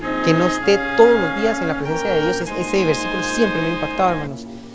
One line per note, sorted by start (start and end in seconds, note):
0.00 0.62 C4
0.00 0.60 D#4
0.00 1.83 G#4
0.00 0.61 D#5
0.60 2.44 C#4
0.60 1.84 C#4
0.60 1.83 F5
1.83 2.46 A#3
1.83 2.44 A#4
1.83 2.45 G5
2.45 4.27 G#3
2.45 4.27 D#4
2.45 4.27 C5
2.45 4.27 G#5